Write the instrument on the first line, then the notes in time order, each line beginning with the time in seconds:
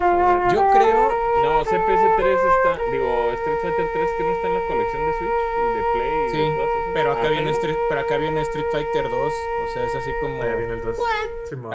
flute
0.00 F4
0.55 G4
0.83 A4
1.08 A#4
1.65 A4
2.20 C5
2.77 A#4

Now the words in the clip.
A ver, Yo no, creo, No, CPS3 está, digo, Street Fighter 3 que no está en la colección de Switch y de Play y sí, de todas esas. pero acá, Ah, viene. Street, pero acá viene Street Fighter 2, o sea, es así como... Ahí viene el 2. Simón.